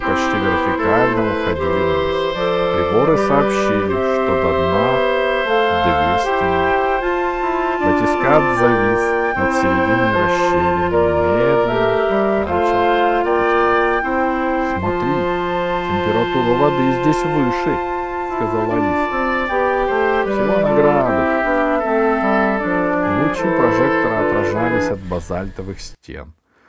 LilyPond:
<<
  \new Staff \with { instrumentName = "flute" } { \time 4/4 \tempo 4 = 77 c''2. d''4~ | d''4 e''2 f''4 | g''4 a''2 g''4~ | g''4 a''4 d''4 e''4 |
f''4 g''2 a''4~ | a''1~ | a''4 g''4 d''4 e''4~ | e''4 d''4 c''4 b'4 | }
  \new Staff \with { instrumentName = "oboe" } { \time 4/4 g'4 a'8 b'8 c''2 | b'4 c''2.~ | c''2 d''2 | c''2 ais'2 |
c''4 d''4 c''2~ | c''1 | d''4. c''8 b'8 a'8 g'4 | a'4. gis'8 a'4. gis'8 | }
  \new Staff \with { instrumentName = "clarinet" } { \time 4/4 e'2 g'4 a'4 | g'2. a'4 | g'4 f'2. | e'4 f'2 g'4 |
f'2 e'4 f'4~ | f'1~ | f'4 g'4. f'8 e'8 d'8 | c'4 d'4 e'4 f'8 e'16 d'16 | }
  \new Staff \with { instrumentName = "bassoon" } { \time 4/4 c'8 b8 a4 e4 f4 | g4 c'4 b4 a4 | e'4 f'8 e'8 d'8 c'8 ais4 | c'4 f4 ais4 a8 g8 |
a4 ais4 c'4 f4~ | f2 f'4. e'8 | d'8 c'8 b8 a8 g4 c'8 b8 | a8 g8 f4 e4 d8 e8 | }
>>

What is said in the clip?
почти вертикально уходили вниз. Приборы сообщили, что до дна 200 метров. Батискат завис над серединой расщелины и медленно начал опускаться.— Смотри, температура воды здесь выше,— сказала Алиса.— Всего на градус. Лучи прожектора отражались от базальтовых стен.